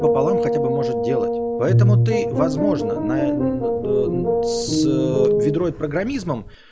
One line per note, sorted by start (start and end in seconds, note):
0.00 1.67 A#3
1.67 2.10 A#2
2.10 2.31 A#3
2.34 2.56 C4
2.57 2.78 D4
2.79 2.95 A#3
2.95 3.17 D#4
3.17 3.38 D4
3.39 3.61 C4
3.61 3.82 A#3
3.83 4.04 G#3
4.05 4.24 F3
4.24 4.66 A#3
4.67 5.10 D#3
5.12 5.55 G#3